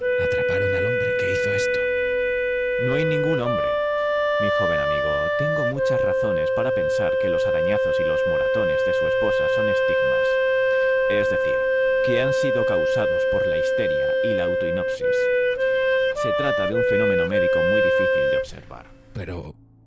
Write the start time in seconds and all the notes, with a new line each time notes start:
0.00 B4
3.42 D5
5.74 C5
14.99 B4
15.56 C5
16.14 D5
16.72 B4
17.30 C5